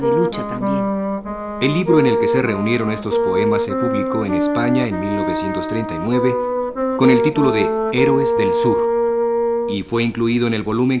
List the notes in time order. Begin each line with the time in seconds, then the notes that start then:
0.00 A#3
0.31 G#3
0.59 G3
1.24 G#3
1.85 A#3
2.43 G#3
3.09 A#3
3.67 C4
4.26 D4
4.90 D#4
6.10 B3
6.75 C4
7.00 A#3
7.33 A3
7.95 A#3